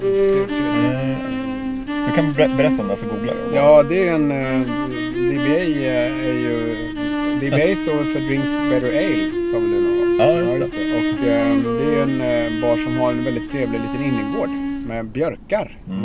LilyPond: \new Staff \with { instrumentName = "viola" } { \time 4/4 \tempo 4 = 129 g4 d'4 c'2 | d'4 c'4 ais2~ | ais4. c'8 d'8 dis'8 f'8 d'8 | dis'2. d'4 |
dis'2 d'4 dis'4 | f'2. dis'4 | cis'4 ais4 dis'2~ | dis'4 cis'2. | }